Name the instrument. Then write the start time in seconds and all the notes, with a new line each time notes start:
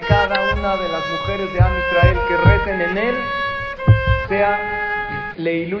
oboe
0.01 A#4
0.29 C5
0.55 C#5
1.64 C5
2.14 A#4
2.68 G#4
2.96 C#5
3.77 C5
4.28 G#4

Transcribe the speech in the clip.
cada una de las mujeres de Am Israel que recen en él sea Leilu